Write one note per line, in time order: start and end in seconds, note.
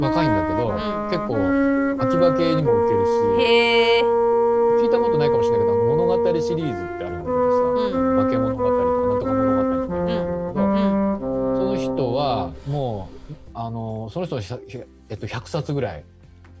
0.00 0.66 D#4
0.67 1.30 G#3
1.30 1.96 C#4
1.96 2.62 C4
2.63 6.58 A#3
6.58 7.23 F4
7.23 7.89 B3
7.89 8.55 C4
8.56 9.21 B3
9.21 9.87 C4
9.87 10.53 F3
10.54 11.18 G3
11.18 12.50 C3